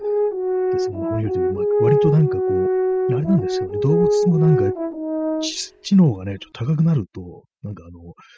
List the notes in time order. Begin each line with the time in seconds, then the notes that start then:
0.00 G#4
0.31 F#4
0.93 E4
1.26 F#4
1.53 G#4
2.15 F#4
3.24 E4
3.37 F#4
3.68 G#4
4.30 F#4
4.75 E4
4.91 D#4